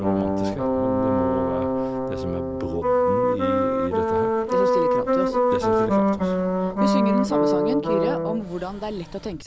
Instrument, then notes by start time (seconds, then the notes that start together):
bassoon
0.00 G2
0.56 C3
2.81 B3
3.38 C4
3.90 A3
4.47 B3
5.05 C4
5.31 B3
5.60 A3
5.88 G3
6.18 F#3
6.75 G3
7.28 D3
7.82 E3